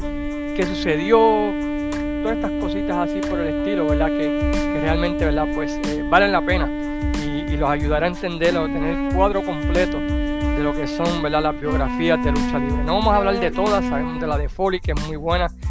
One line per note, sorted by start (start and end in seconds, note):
0.00 8.45 D4
8.47 9.31 C#4
9.32 11.64 D4
11.64 11.84 C4
11.84 13.10 B3
13.10 13.52 A#3
13.53 14.37 B3